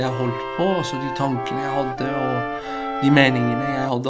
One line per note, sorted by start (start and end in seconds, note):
0.00 0.67 E4
0.00 0.66 G4
0.00 1.29 C5
0.00 0.65 A#5
0.66 1.31 F4
0.66 1.30 F4
0.66 1.33 A5
1.29 1.95 E4
1.29 1.97 G4
1.29 1.93 C#5
1.29 1.96 G5
1.96 2.60 D4
1.96 3.88 A4
1.96 2.61 D5
1.96 2.60 F5
2.60 3.25 C#4
2.60 3.24 E5
2.60 3.26 G5
3.24 3.88 D4
3.24 3.88 D5
3.24 3.88 F5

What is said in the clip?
jeg holdt på, altså de tankene jeg hadde, og de meningene jeg hadde